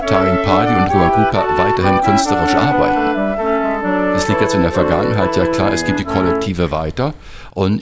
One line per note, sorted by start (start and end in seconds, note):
0.00 0.44 C#4
0.00 0.88 A4
0.00 0.23 C#5
0.00 0.45 E5
0.23 0.64 E5
0.44 0.89 D4
0.44 0.87 F#5
0.64 0.87 D5
0.87 1.33 G4
0.87 1.11 C#5
0.87 1.32 G5
0.94 1.34 E4
1.12 1.32 B4
1.32 1.79 F#4
1.32 2.01 F#4
1.32 1.77 A4
1.32 1.79 A5
1.79 2.01 B3
1.79 2.02 D5
1.79 2.25 G5
2.01 2.24 C#4
2.01 2.23 E4
2.01 2.24 E5
2.24 2.44 D4
2.24 3.35 D4
2.24 2.69 A4
2.24 3.12 F#5
2.44 2.66 C#4
2.70 2.92 B3
2.70 3.37 B4
2.94 3.15 A3
3.12 3.37 G3
3.12 3.80 E5
3.37 3.60 A3
3.37 3.79 C#4
3.37 5.61 A4
3.62 3.83 G#3
3.79 4.26 F#3
3.79 4.24 D4
3.79 4.25 D5
4.26 4.70 E3
4.26 4.70 E4
4.26 4.48 C#5
4.48 4.70 B4
4.70 5.16 D3
4.70 5.15 F#4
4.70 4.93 C5
4.95 6.05 B4
5.16 5.61 E3
5.16 5.83 E4
5.61 6.06 E2
5.61 6.04 G#4
5.83 6.03 D4
6.03 6.50 A2
6.03 6.47 C#4
6.03 6.48 E4
6.03 6.50 A4